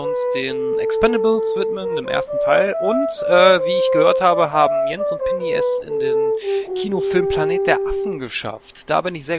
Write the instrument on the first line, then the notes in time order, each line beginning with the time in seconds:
horn
0.00 B4
0.46 A4
1.81 A#4
2.04 C5
2.27 D5
2.71 E5
3.16 D5
3.57 C5
4.27 D5
4.52 E5
4.97 D5
5.19 C5
5.39 B4
5.87 A4
6.42 G4
6.67 F#4
6.89 G4